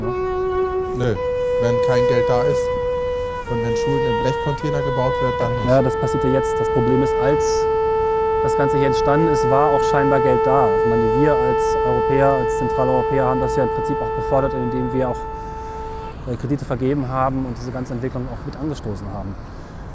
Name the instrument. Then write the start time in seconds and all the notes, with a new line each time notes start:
violin
0.00 F#4
1.14 B4
3.44 A#4
4.59 B4
5.76 A4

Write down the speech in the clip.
Ne? nö, wenn kein Geld da ist und wenn Schulen in Blechcontainer gebaut wird, dann nicht. Ja, das passiert ja jetzt. Das Problem ist, als das Ganze hier entstanden ist, war auch scheinbar Geld da. Ich meine, wir als Europäer, als Zentraleuropäer haben das ja im Prinzip auch befördert, indem wir auch Kredite vergeben haben und diese ganze Entwicklung auch mit angestoßen haben.